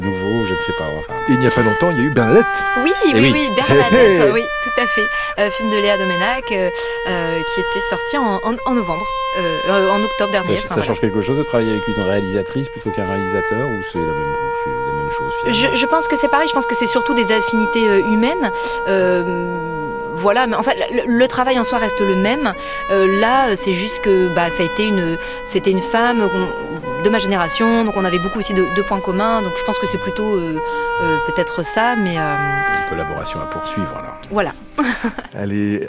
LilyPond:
\new Staff \with { instrumentName = "oboe" } { \time 4/4 \tempo 4 = 56 ais'4 a'4 g'4 c''4 | d''4 c''4 ais'2 | c''2 ais'2 | a'4 ais'2.~ |
ais'1 | b'4 cis''4 b'2 | ais'4 b'8 cis''8 dis''8 cis''8 b'4~ | b'8 ais'4 gis'8 g'4 dis'4 | }